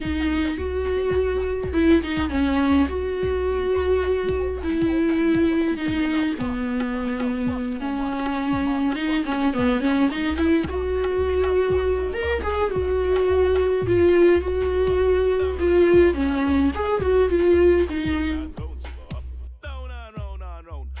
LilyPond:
\new Staff \with { instrumentName = "viola" } { \time 4/4 \tempo 4 = 104 dis'4 fis'2 e'8 dis'8 | cis'4 fis'2. | e'2 dis'4 b4~ | b4. cis'2 dis'8 |
cis'8 b8 cis'8 dis'8 e'8 fis'4.~ | fis'4 ais'8 gis'8 fis'2 | f'4 fis'2 f'4 | cis'4 gis'8 fis'8 f'4 dis'4 | }